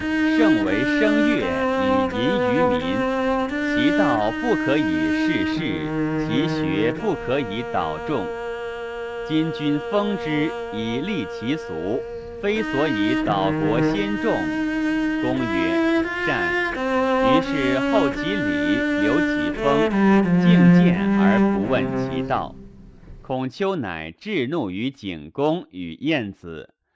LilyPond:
\new Staff \with { instrumentName = "cello" } { \time 4/4 \tempo 4 = 86 dis'4 d'4 c'4 b4 | c'4 d'4 dis'2 | dis2 ais2~ | ais1~ |
ais2 dis'4 dis4 | dis'2 e'4 f'4 | c'4 cis'4 d'2 | a8 g8 f4 g4 c4 | }